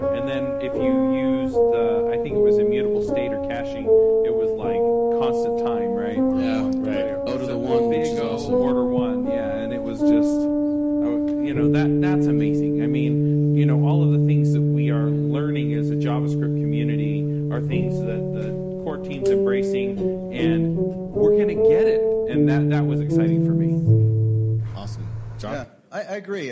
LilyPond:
\new Staff \with { instrumentName = "tuba" } { \time 4/4 \tempo 4 = 78 cis'4 c'4 ais4 gis4 | cis'4 a4 ais2 | c'4 cis'4 ais4 b4 | cis'4 d'2 d4~ |
d1~ | d2. fis4~ | fis4 g4 fis8 e8 fis8 gis8 | a4 d4 e4 a,4 | }